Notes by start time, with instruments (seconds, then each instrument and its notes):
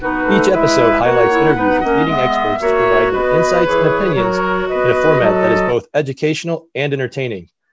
0.00 bassoon B3, clarinet D#4, oboe F#4, flute B4
0.25 bassoon A3
0.51 bassoon G#3, clarinet E4, oboe B4, flute E5
1.01 bassoon A#3, clarinet F#4, oboe C#5, flute F#5
1.30 clarinet E4
1.54 bassoon B3, clarinet D#4, oboe B4
1.80 bassoon A#3, clarinet C#4, oboe D#5
2.05 bassoon G#3, clarinet B3, flute E5
2.60 bassoon A#3, clarinet F#4, oboe C#5
3.12 bassoon B3, oboe B4, flute D#5
3.65 bassoon E3, clarinet G#4, flute C#5
4.15 bassoon F#3, clarinet F#4, oboe A#4
4.67 bassoon B3, oboe B4, flute D#5
5.20 bassoon F#3, oboe A4